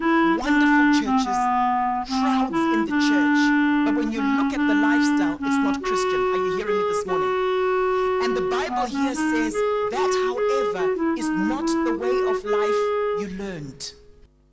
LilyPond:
\new Staff \with { instrumentName = "clarinet" } { \time 4/4 \tempo 4 = 145 e'4 d'4. c'8 b4~ | b4 c'4 e'4 d'4~ | d'2 cis'4 d'4~ | d'4 cis'4 fis'2 |
gis'4 fis'2.~ | fis'4 b8 cis'8 dis'4 gis'4 | fis'4 gis'4 fis'8 e'8 dis'4 | e'4 fis'4 gis'2 | }